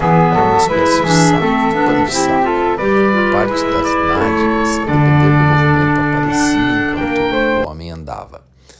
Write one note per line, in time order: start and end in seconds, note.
0.00 0.34 E3
0.00 0.67 B3
0.00 0.33 G#4
0.00 2.77 E5
0.33 0.69 F#3
0.33 0.68 A4
0.68 1.04 G#3
0.68 1.04 E4
0.68 1.03 B4
1.03 1.39 E3
1.03 1.40 D4
1.03 1.37 G#4
1.40 1.73 A3
1.40 1.73 C4
1.40 2.10 A4
1.73 2.08 B3
1.73 2.08 D4
2.08 2.78 C4
2.08 2.42 E4
2.08 2.46 G4
2.42 2.77 F4
2.42 2.77 A4
2.77 3.47 G3
2.77 3.12 G4
2.77 4.16 B4
2.77 3.47 D5
3.12 3.47 F4
3.47 4.16 G#3
3.47 4.86 E4
3.47 3.84 E5
3.84 4.18 D5
4.18 4.88 A3
4.18 6.98 A4
4.18 4.86 C#5
4.86 6.26 D3
4.86 7.65 D4
4.86 6.26 D5
6.26 6.96 D4
6.26 6.96 F#5
6.96 7.31 A#3
6.96 7.32 A#4
6.96 7.65 G5
7.31 7.65 A3
7.31 7.65 C5